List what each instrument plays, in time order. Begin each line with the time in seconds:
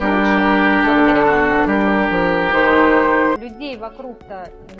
0.00 bassoon G3, clarinet D4, oboe G4, flute A#4
0.82 bassoon D3, flute A4
1.25 oboe F#4
1.65 bassoon G3, oboe G4, flute A#4
2.10 bassoon F3
2.52 bassoon D#3, clarinet D#4, flute C5